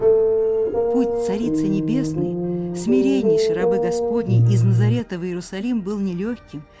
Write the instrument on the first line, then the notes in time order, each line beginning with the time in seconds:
tuba
0.00 A3
0.73 A#3
1.43 D#3
2.15 F3
2.87 G3
3.21 A3
3.59 A#3
4.27 A#2